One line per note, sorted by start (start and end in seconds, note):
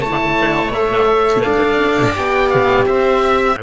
0.00 1.43 A3
0.00 0.71 E4
0.00 1.43 C#5
0.00 0.71 A5
0.71 2.14 A4
0.71 1.42 E5
1.42 2.16 D4
1.42 2.85 D5
1.42 2.13 F5
2.14 2.86 B3
2.14 3.56 G4
2.14 2.49 G5
2.49 2.85 F5
2.86 3.56 C4
2.86 3.24 C5
2.86 3.56 E5
3.24 3.56 E5